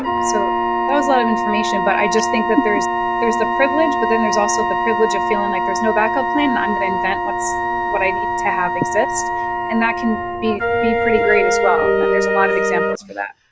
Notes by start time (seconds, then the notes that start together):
0.00 A#3 F4 C#5 A#5
10.59 A#4 F5
11.19 G#3
11.77 G3 D#5